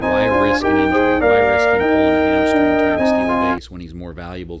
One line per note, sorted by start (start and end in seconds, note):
0.00 0.31 C4
0.00 0.29 D#4
0.00 0.59 C5
0.00 0.60 G#5
0.29 0.61 D4
0.29 0.59 F4
0.60 1.21 D#4
0.60 0.89 G4
0.60 0.91 A#4
0.60 1.21 G5
0.91 1.20 G#4
0.91 1.19 C5
1.19 1.80 A#3
1.19 2.98 A#4
1.19 1.79 D5
1.19 1.79 F5
1.79 2.51 D#4
1.79 3.58 D#5
1.79 2.96 G5
2.51 2.96 D4
2.96 3.57 C4
2.96 3.28 D#4
2.96 3.56 G#5
3.28 3.57 F4